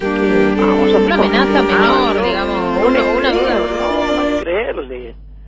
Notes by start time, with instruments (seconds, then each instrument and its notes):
0.00 cello G3, viola A#3, violin D4 G4
0.55 viola C4, violin A4
1.10 viola D4, violin G4 A#4
2.21 cello A3, viola C4, violin F4 C5
3.32 cello A#3, viola A#3, violin D5
3.89 viola D4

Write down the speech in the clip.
Sí, pero una amenaza menor, digamos, no una duda. No, no hay que creerle.